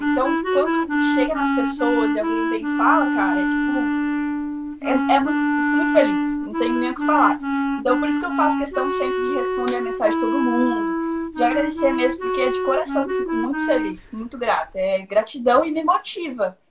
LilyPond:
\new Staff \with { instrumentName = "clarinet" } { \time 4/4 \tempo 4 = 138 d'8 e'8 fis'8 e'8 d'4 cis'4 | d'4 e'4 d'2~ | d'2. cis'4 | d'2. e'4 |
d'4 cis'4 d'4 cis'4 | fis'2. e'4~ | e'2 dis'4 e'4 | fis'4. cis'8 fis'8 e'8 dis'4 | }